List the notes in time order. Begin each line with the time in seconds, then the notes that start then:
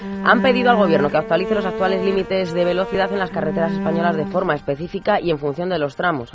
0.00 G3
1.09 A3
2.20 A#3
3.30 G3